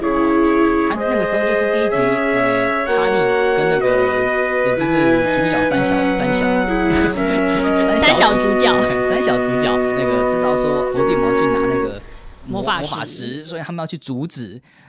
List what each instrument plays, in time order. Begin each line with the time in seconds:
0.00 bassoon C#3, viola E4, clarinet G#4, trumpet C#5
0.93 bassoon G#3, viola G#4, clarinet C5, trumpet D#5
1.90 bassoon C#4, clarinet C#5, trumpet E5
2.86 bassoon A#3, viola F#4, trumpet F#5
3.81 bassoon B3, clarinet B4, trumpet D#5
4.76 bassoon E3, viola E4, trumpet G#5
5.24 viola D#4
5.70 bassoon F#3, viola C#4, trumpet F#5
6.19 viola B3
6.66 viola E4, clarinet G#4
7.14 viola C#4, clarinet A#4, trumpet E5
7.62 trumpet D#5
8.08 bassoon B2, viola B3, clarinet F#4
9.98 bassoon B3
10.94 bassoon A#3, viola C#4, trumpet C#5